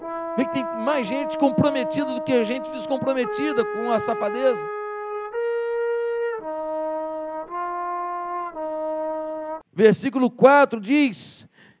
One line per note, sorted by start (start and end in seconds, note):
0.00 1.04 E4
1.04 3.18 D#4
3.21 5.32 G#4
5.32 6.39 A#4
6.39 7.47 D#4
7.47 8.53 F4
8.53 9.60 D#4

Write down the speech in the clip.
ver que tem mais gente comprometida do que gente descomprometida com a safadeza. Versículo 4 diz